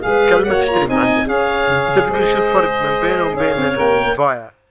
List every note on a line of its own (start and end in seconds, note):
0.00 0.46 G#3
0.00 0.41 G#4
0.00 0.43 F5
0.06 0.45 B4
0.43 0.87 A#3
0.43 0.67 F#4
0.43 0.87 C#5
0.43 0.63 F#5
0.67 0.87 F4
0.67 0.87 A#5
0.87 1.26 C4
0.87 1.25 D#4
0.87 1.27 D#5
0.87 1.28 G#5
1.25 1.67 C#4
1.25 3.73 G#4
1.25 2.09 C#5
1.25 2.11 F5
1.67 2.09 C#3
2.09 3.32 G#3
2.09 3.34 C5
2.09 3.36 D#5
3.32 3.53 C#4
3.32 4.17 C#5
3.32 3.77 F5
3.56 3.77 C4
3.75 4.17 A#3
3.75 4.16 A#4
3.75 4.17 G5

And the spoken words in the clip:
تكلمه تشتري من عنده. أنت بتقول شو الفرق من بينه وبين البائع